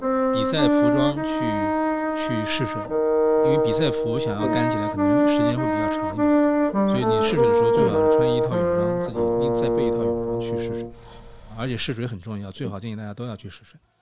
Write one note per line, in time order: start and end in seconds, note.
0.00 0.55 C4
0.55 1.13 D4
1.15 2.88 D#4
2.88 4.35 D#3
4.37 4.96 D#4
4.96 5.55 D4
5.55 6.14 D#4
6.16 6.72 D4
6.72 6.99 G3
6.99 7.29 A3
7.35 7.90 A#3
7.90 8.49 D#3
8.50 9.09 F3
9.12 10.89 A#2